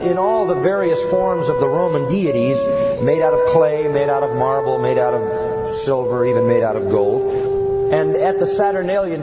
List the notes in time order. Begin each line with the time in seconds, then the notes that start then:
0.00 F#4
0.73 B4
2.23 C#5
2.97 B4
3.69 A4
5.92 B4
6.67 G4